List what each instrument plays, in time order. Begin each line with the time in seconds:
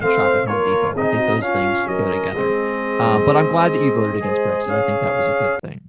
0.00 tuba A3, trombone C4, horn C5, trumpet F5
0.46 tuba A#3, trombone F4, horn A#4, trumpet C#5
0.93 tuba C4, trombone D#4, horn G#4, trumpet D#5
1.17 horn F#4
1.38 tuba C#4, trombone C#4, horn F4, trumpet F5
1.87 tuba F#3, horn A#4, trumpet D#5
2.33 tuba G#3, trombone C4, horn G#4
4.20 trombone G#4, horn C5
4.65 tuba C#4, horn C#5, trumpet F5